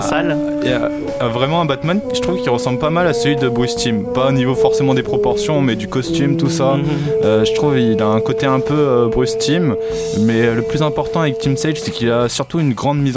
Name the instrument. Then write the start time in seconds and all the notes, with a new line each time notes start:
tuba
0.00 D4
1.04 C#4
2.03 B3
3.04 A#3
4.03 B3
4.53 A3
5.03 G#3
5.52 F#3
6.03 E3
7.03 A3